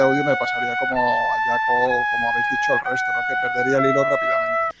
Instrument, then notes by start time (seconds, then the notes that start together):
trumpet
0.00 F#5
0.95 A5
1.88 G#5
2.83 F#5
3.77 E5